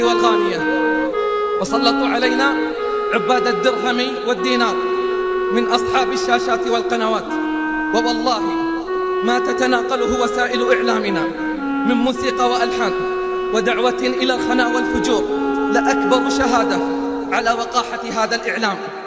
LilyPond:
\new Staff \with { instrumentName = "clarinet" } { \time 4/4 \tempo 4 = 110 f'4 dis'4 gis'4 cis'4 | dis'4 gis'2. | fis'1~ | fis'4~ fis'16 dis'2 e'8.~ |
e'16 fis'2 gis'4 fis'8.~ | fis'16 e'8 dis'8 cis'4 fis'4.~ fis'16~ | fis'2~ fis'16 dis'4.~ dis'16 | cis'1 | }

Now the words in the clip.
والغانية. وسلطوا علينا عباد الدرهم والدينار من أصحاب الشاشات والقنوات. ووالله ما تتناقله وسائل إعلامنا من موسيقى وألحان ودعوة إلى الخناء والفجور لأكبر شهادة على وقاحة هذا الإعلام